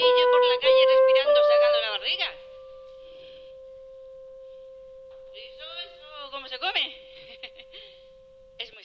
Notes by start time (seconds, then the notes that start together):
0.00 B4
0.63 C5
1.25 D5
1.87 C5